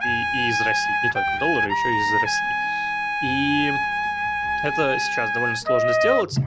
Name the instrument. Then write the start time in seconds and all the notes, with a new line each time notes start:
trumpet
0.00 G#5
1.14 G5
1.38 G#5
1.69 A#5
2.25 G#5
5.65 D#5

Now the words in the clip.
и, и из России. Не только в доллары, еще и из России. И это сейчас довольно сложно сделать,